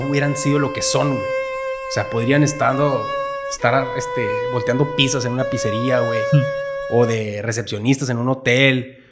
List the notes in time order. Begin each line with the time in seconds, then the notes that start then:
0.00 C5
2.69 C#5
3.59 B4
5.38 C#5